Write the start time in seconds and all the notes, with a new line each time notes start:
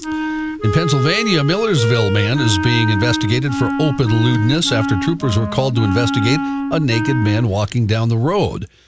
0.00 D#4
0.58 G#4
1.75 A#4
2.31 D#4
3.43 C#4
4.03 D#4
4.62 C#4
5.17 G#3
5.72 C#4
6.87 D#4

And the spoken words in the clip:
In Pennsylvania, a Millersville man is being investigated for open lewdness after troopers were called to investigate a naked man walking down the road.